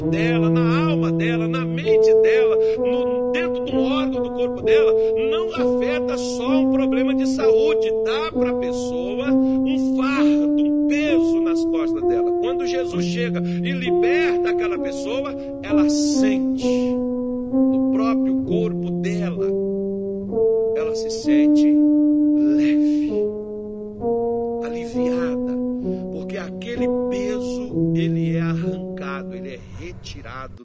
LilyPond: \new Staff \with { instrumentName = "tuba" } { \time 4/4 \tempo 4 = 65 e2 a4 b4 | c'8 b8 a4 b4 c'4 | a4 b4 c'4 d'4 | e'4 f'4 f4 f'4 |
cis'4 d'8 c'8 b4 c'4 | f4 g4 a4 d'4~ | d'4 gis4 ais4 b4 | fis4 b4 e4 fis4 | }